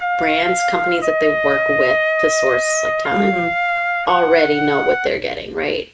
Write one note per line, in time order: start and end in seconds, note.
0.00 1.01 F5
1.01 3.04 D#5
3.04 4.06 F5
4.07 5.07 F#5